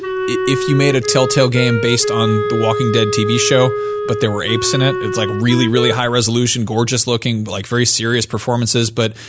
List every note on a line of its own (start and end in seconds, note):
0.00 0.99 F#4
1.00 1.49 G#4
1.53 1.99 A#4
1.99 4.44 G#4
4.44 5.44 F#4
5.46 5.71 E4
5.72 5.97 A4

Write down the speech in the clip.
if you made a Telltale game based on the Walking Dead TV show, but there were apes in it. It's like really, really high resolution, gorgeous looking, like very serious performances, but